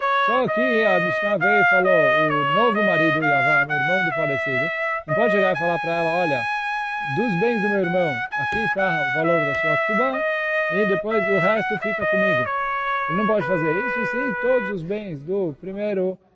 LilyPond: \new Staff \with { instrumentName = "trumpet" } { \time 4/4 \tempo 4 = 130 cis''4 dis''2 f''4 | dis''4 cis''4 dis''4 f''4 | fis''4 e''2 dis''4 | gis''1~ |
gis''4 fis''4 gis''4 fis''4 | e''2 dis''2 | e''4 fis''8 e''8 dis''4 cis''4~ | cis''4 b'2. | }